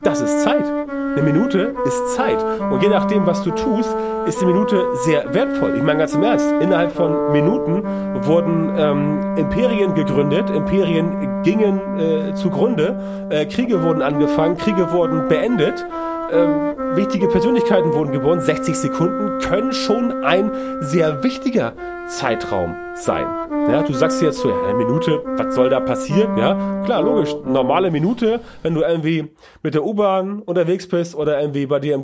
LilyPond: \new Staff \with { instrumentName = "bassoon" } { \time 4/4 \tempo 4 = 69 d'4 cis'4 b8 a8 g4 | a4 b4 cis'4 d'4 | d4 g2.~ | g2.~ g8. c'16~ |
c'16 d'8 e'8 c'8 f'8 e'8 d'8 c'8 ais16~ | ais8. c'2.~ c'16~ | c'4 f'4. e'8 d'8 c'8 | b4 c'4 g4 d8 c8 | }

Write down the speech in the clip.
Das ist Zeit. Eine Minute ist Zeit. Und je nachdem, was du tust, ist die Minute sehr wertvoll. Ich meine ganz im Ernst, innerhalb von Minuten wurden ähm, Imperien gegründet, Imperien gingen äh, zugrunde, äh, Kriege wurden angefangen, Kriege wurden beendet ähm, wichtige Persönlichkeiten wurden geboren. 60 Sekunden können schon ein sehr wichtiger Zeitraum sein. Ja, du sagst jetzt so, ja, eine Minute, was soll da passieren? Ja, klar, logisch. Normale Minute, wenn du irgendwie mit der U-Bahn unterwegs bist oder irgendwie bei dir im